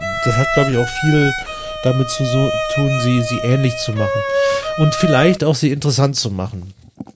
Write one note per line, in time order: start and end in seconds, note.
0.00 0.71 E5
0.73 1.44 F#5
1.45 3.95 D#5
3.96 4.62 C#5
4.62 5.33 D#5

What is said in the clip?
das hat glaube ich auch viel damit zu so, tun, sie sie ähnlich zu machen und vielleicht auch sie interessant zu machen.